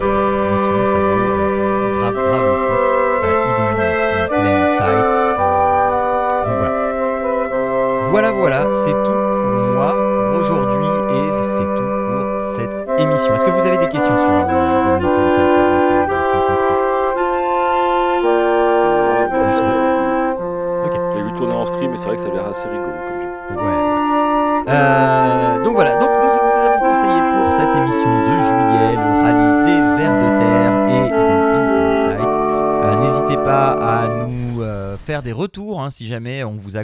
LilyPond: <<
  \new Staff \with { instrumentName = "flute" } { \time 4/4 \tempo 4 = 56 d''2 e''2 | fis''4 g''8 fis''8 e''2 | d''1 | e''4 fis''4 g''2 |
a''4 g''2 a''4~ | a''2 ais''4 a''4 | g''2 a''8 g''8 fis''4 | e''2 d''2 | }
  \new Staff \with { instrumentName = "saxophone" } { \time 4/4 b'2 c''4. e''8 | d''2~ d''8 c''16 b'16 c''4 | b'1 | c''4 d''8 c''8 b'4 c''4~ |
c''4 d''4 c''2~ | c''2 d''4 a'4 | d''4 c''8 ais'8 a'2 | b'4 a'8 g'8 fis'2 | }
  \new Staff \with { instrumentName = "clarinet" } { \time 4/4 g'2. a'8 c''8 | b'8 a'8 g'2.~ | g'1~ | g'4 d'8 e'8 f'4 g'4 |
f'2 e'4 f'4~ | f'1~ | f'4 e'2 d'4~ | d'4 cis'4 a2 | }
  \new Staff \with { instrumentName = "bassoon" } { \time 4/4 g2 c'8 b8 a4 | d'8 c'8 b4 c'4 c4 | g1 | c'4 b8 c'8 d'4 e'4 |
f'4 ais4 c'4 f4~ | f4 f'4 d'4 c'4 | ais4 c'4 cis'4 d'4 | g4 a4 d2 | }
>>